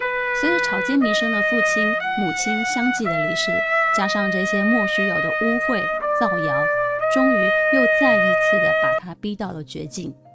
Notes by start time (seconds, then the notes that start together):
0.00 B4
1.00 D#5
2.00 F#5
3.05 E5
4.00 D#5
6.01 D5
7.00 D#5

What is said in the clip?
随着草间弥生的父亲、母亲相继的离世，加上这些莫须有的污秽造谣，终于又再一次的把他逼到了绝境。